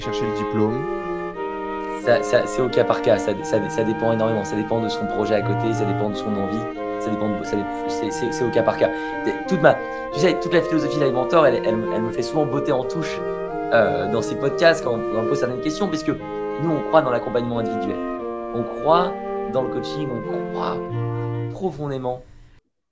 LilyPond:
<<
  \new Staff \with { instrumentName = "flute" } { \time 4/4 \tempo 4 = 89 c''4 d''4 dis''4 f''4~ | f''4 g''2 f''4~ | f''4 dis''4 f''2 | g''2. f''8 dis''8 |
d''4 c''4 d''4 dis''4 | f''4 dis''4 d''4 dis''4 | c''2 f''8 dis''8 d''4~ | d''4 c''2 ais'4 | }
  \new Staff \with { instrumentName = "saxophone" } { \time 4/4 gis'2 ais'4 c''4 | ais'2.~ ais'8 f'8 | ais'8 gis'8 g'4 c''4 ais'4~ | ais'2 c''2~ |
c''8 ais'4 a'8 ais'2~ | ais'1 | gis'2 f'2 | g'2 f'2 | }
  \new Staff \with { instrumentName = "viola" } { \time 4/4 dis'4 f'4 dis'2 | d'4 dis'2. | d'4 dis'2 d'4 | dis'2. f'4~ |
f'2. g'4 | gis'4. g'8 f'4 dis'4~ | dis'2 c'4 ais4~ | ais2 a4 d'4 | }
  \new Staff \with { instrumentName = "tuba" } { \time 4/4 gis4 g8 f8 g4 gis4 | ais4 dis2 ais4 | ais,4 c'8 ais8 gis4 ais4 | dis4 dis'8 d'8 c'8 ais8 a4 |
ais4 f4 ais8 gis8 g8 f8 | dis8 d8 dis8 g8 ais8 gis8 g8 dis8 | gis2 a4 ais4 | g4 dis4 f4 ais,4 | }
>>